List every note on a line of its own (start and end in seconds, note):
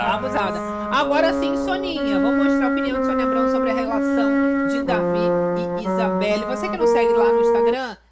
0.00 0.97 G#3
0.97 1.94 C#3
1.94 2.91 C#4
2.92 3.87 C4
3.87 4.84 C#4
4.86 5.83 F3
5.83 6.28 F#3
6.28 6.77 G#3
6.78 7.75 A#3